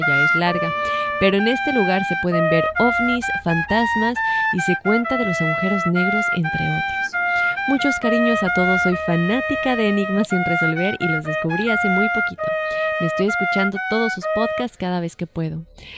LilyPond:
\new Staff \with { instrumentName = "trumpet" } { \time 4/4 \tempo 4 = 131 f''4 d''2 g''4~ | g''4 dis''4 f''4 g''8 gis''8 | ais''4 a''4 g''8 f''8 e''4~ | e''4 f''4 g''4. f''8~ |
f''8 g''8 f''8 dis''4 f''4 dis''8~ | dis''2~ dis''8 f''4 fis''8 | f''8 dis''8 gis''8 f''4. dis''4~ | dis''4 f''4 fis''4 dis''4 | }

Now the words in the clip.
ya es larga. Pero en este lugar se pueden ver ovnis, fantasmas y se cuenta de los agujeros negros, entre otros. Muchos cariños a todos, soy fanática de sin resolver y los descubrí hace muy poquito. Me estoy escuchando todos sus podcasts cada vez que puedo.